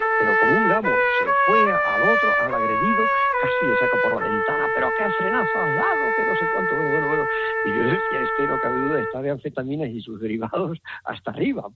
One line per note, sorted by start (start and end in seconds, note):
0.00 0.83 A4
0.83 1.25 B4
1.25 1.66 C#5
1.66 2.49 D5
2.50 3.33 C#5
3.33 4.16 B4
4.19 9.18 A4